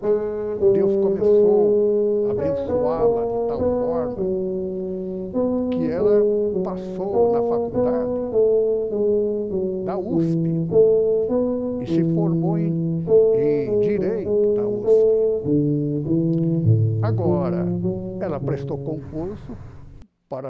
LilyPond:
\new Staff \with { instrumentName = "tuba" } { \time 4/4 \tempo 4 = 101 gis4 g4 gis2 | cis'8 b8 ais4 b4 fis4~ | fis4 b4 gis4 fis4 | ais4 b4 a4 gis4 |
fis4 e4 a4 b4 | e2 a4 gis8 fis8 | gis4 a4 d4 e4 | a,4 f4 fis4 cis4 | }